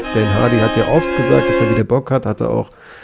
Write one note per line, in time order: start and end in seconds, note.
0.00 0.90 C4
0.00 0.92 D#4
0.00 0.92 D#5
0.00 1.80 G#5
0.93 1.80 C#4
0.93 1.80 F4
0.93 1.80 C5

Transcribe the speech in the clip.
Dan Hardy hat ja oft gesagt, dass er wieder Bock hat, hatte auch